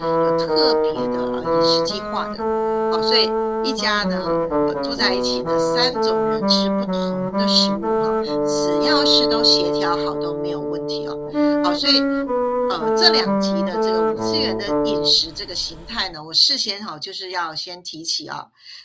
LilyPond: \new Staff \with { instrumentName = "bassoon" } { \time 4/4 \tempo 4 = 127 e4 dis4 b,4 e4 | gis4 a2. | gis8 fis8 e8 d8 cis8 b,4 e8~ | e8 a4 g4 fis4 g8~ |
g8 a4 d2~ d8~ | d1 | d'4 cis'4 b4 a4 | g4 a4 a,4 d4 | }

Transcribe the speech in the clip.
有特别的呃饮食计划的。好，所以一家呢，呃住在一起呢，三种人吃不同的食物哈，只要是都协调好都没有问题哦。好，所以呃这两集的这个五次元的饮食这个形态呢，我事先哈就是要先提起啊。